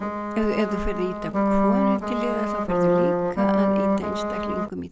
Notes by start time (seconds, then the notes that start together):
0.00 G#3
1.32 G3
2.00 G#3
2.67 F3
3.35 G3
4.00 G#3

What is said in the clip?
ef, ef þú ferði íta konur til liða þá ferðu líka að íta einstaklingum í